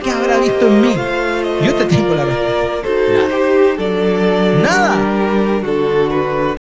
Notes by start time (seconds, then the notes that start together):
0.00 C4 G4 C5 D#5
0.50 A#3
0.94 A3 F4 F5
1.42 D#5
1.90 A#3 A#4 D5
2.82 D#4 F#4 A4 C5
3.30 G4
3.75 F#3 D4 A4 D5
4.70 G3 G4 A#4
5.62 D3 F#4 A4
6.10 B4